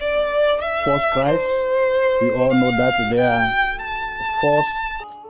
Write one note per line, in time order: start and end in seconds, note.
0.00 0.60 D5
0.60 1.23 E5
1.27 2.49 C5
2.49 3.12 F5
3.16 3.78 G5
3.78 5.04 A5